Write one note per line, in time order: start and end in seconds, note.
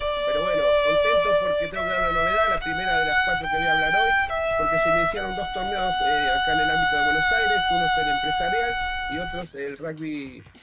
0.00 1.71 D5
1.74 2.60 E5
2.60 3.43 F#5
3.43 4.29 G5
4.29 5.15 E5
5.15 9.43 F#5